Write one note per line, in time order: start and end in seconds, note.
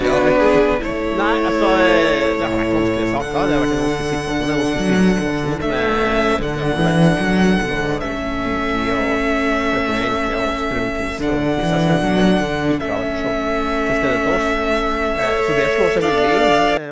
0.00 0.80 B3
0.00 0.80 D4
0.00 0.38 F#4
0.00 0.83 B4
0.38 0.78 G#4
0.80 2.39 A3
0.80 3.20 E4
0.80 15.18 A4
0.80 3.19 C#5
2.39 3.19 A2
3.19 4.78 D3
3.19 6.01 D4
3.19 5.59 F#5
4.78 5.18 F#3
5.20 5.60 D3
5.61 6.39 A3
5.61 6.41 E5
6.01 6.40 C#4
6.39 6.76 D3
6.39 8.00 D4
6.39 8.00 F#5
6.76 7.16 E3
7.19 7.59 F#3
7.62 8.02 D3
8.00 11.18 A3
8.00 11.20 C#4
8.00 11.20 E5
11.18 11.58 D3
11.18 12.79 D4
11.18 12.79 F#5
11.62 12.01 E3
12.01 12.40 F#3
12.40 12.80 D3
12.79 16.00 A3
12.79 15.19 C#4
12.79 15.99 E5
15.18 16.77 A4
15.18 15.98 C#5
16.00 16.77 D4
16.00 16.77 D5
16.00 16.77 F5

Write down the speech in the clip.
Ja. Nei, altså Det har vært vanskelige saker. Det har vært en vanskelig situasjon, en vanskelig styringssituasjon med ja, både verdenssituasjonen og dyrtid og økende rente og strømpris og kriser, som den ikke har vært så til stede til oss. Eh, så det slår selvfølgelig inn. Eh,